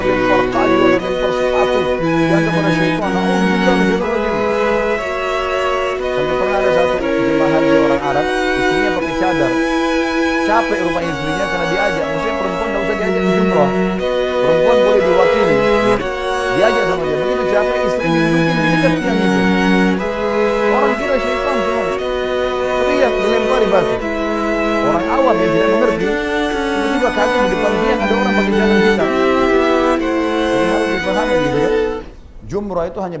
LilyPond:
<<
  \new Staff \with { instrumentName = "violin" } { \time 4/4 \tempo 4 = 60 b'8 cis''8 dis''4 gis''4 fis''4 | e''2 dis''4 cis''4 | fis''4 gis''2 fis''4 | e''2 dis''4 e''4 |
fis''4 dis''4 gis''4 fis''4 | e''2 dis''2 | e''4 cis''4 fis''2 | g''8 fis''8 e''4 fis''2 | }
  \new Staff \with { instrumentName = "violin" } { \time 4/4 fis'4 b'2 ais'4 | b'4 cis''4 b'4 ais'4 | b'2. cis''4~ | cis''4 ais'4 b'2 |
cis''4 b'2 ais'4 | b'4 cis''4 b'2~ | b'4 a'2 b'4~ | b'8 a'8 g'4 c''4 b'8 a'8 | }
  \new Staff \with { instrumentName = "viola" } { \time 4/4 dis'8 e'8 fis'4 e'8 dis'8 cis'4 | gis'4 fis'2 e'4 | fis'4 e'2 cis'4~ | cis'4 fis'2 gis'4 |
fis'2 e'8 dis'8 cis'4 | gis'4 fis'2. | e'2 d'2~ | d'4 e'2 dis'4 | }
  \new Staff \with { instrumentName = "cello" } { \time 4/4 b,4 b4 e4 fis4 | gis4 ais4 b4 cis'4 | dis'4 e'2 ais4~ | ais4 fis4 b4 ais8 gis8 |
ais4 b4 e4 fis4 | gis4 ais4 b4 a4 | gis4 a4 d'8 cis'8 b8 a8 | g4 c'8 b8 a4 b4 | }
>>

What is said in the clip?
lempar kayu, ada lempar sepatu. Dianggap pada syaitan. A'udzubillah syaitan rajim itu. Sampai pernah ada satu jemaah haji orang Arab, istrinya pakai cadar. Capek rupanya istrinya karena diajak. Maksudnya perempuan tidak usah diajak ke jumrah. Perempuan boleh diwakili, gitu kan? Diajak sama dia. Begitu capek, istri didudukin di dekat tiang itu. Orang kira syaitan semuanya. Teriak, dilempari batu. Orang awam yang tidak mengerti, Tiba-tiba kaget di depan tiang ada orang pakai cadar hitam. Jadi harus difahamin gitu kan. Jumrah itu hanya